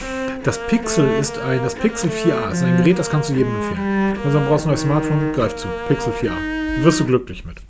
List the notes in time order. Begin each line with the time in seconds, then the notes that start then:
0.00 C4
0.45 A#3
0.83 A3
1.23 A#3
1.78 C4
1.89 A#3
2.07 A3
2.51 F3
2.90 A#3
3.36 G#3
3.76 G3
4.15 A#3
4.57 D#3
5.42 A#3
6.23 D#4